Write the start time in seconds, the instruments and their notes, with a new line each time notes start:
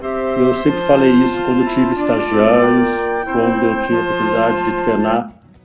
0.00 bassoon C4, clarinet G4, oboe C5, flute E5
0.66 bassoon F3, clarinet F4, flute A5
1.29 bassoon F4
1.65 bassoon E4
1.94 bassoon D4, oboe D5
2.31 bassoon C4
2.60 bassoon A#3, flute G5
3.22 bassoon C4, clarinet E4, oboe C5
3.90 bassoon F3, clarinet F4, flute A5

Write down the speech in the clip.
eu sempre falei isso quando eu tive estagiários, quando eu tive a oportunidade de treinar